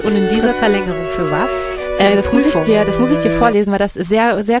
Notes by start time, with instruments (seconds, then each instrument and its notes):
0.00 cello D4, viola F#4, violin A4 F#5
0.44 violin B4
0.89 cello A#3, violin C#5 E5
1.76 cello B3, violin B4 D5
2.23 violin C#5
2.66 cello E3, viola G4, violin D5
3.08 viola E4